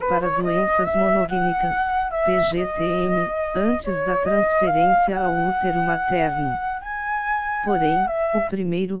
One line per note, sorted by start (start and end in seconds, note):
0.00 0.21 B4
0.21 0.43 C#5
0.43 0.85 D#5
0.85 1.27 E5
1.28 2.10 F#5
2.10 2.53 E5
2.55 3.83 D#5
3.84 4.25 C#5
4.25 4.67 D#5
4.67 5.09 F5
5.11 6.81 F#5
6.81 7.67 G#5
7.67 8.07 F#5
8.07 8.49 E5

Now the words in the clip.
para doenças monogênicas, PGTM, antes da transferência ao útero materno. Porém, o primeiro